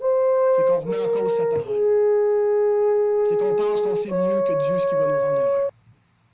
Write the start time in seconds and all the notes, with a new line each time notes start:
0.00 C5
0.85 A#4
1.65 G#4
4.08 C#5